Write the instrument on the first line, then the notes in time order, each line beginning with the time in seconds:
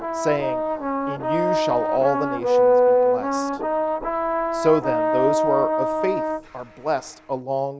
trombone
0.00 E4
0.39 D#4
0.79 C#4
1.20 D#4
2.01 C#4
2.40 B3
3.20 C#4
3.61 D#4
4.03 E4
4.82 D#4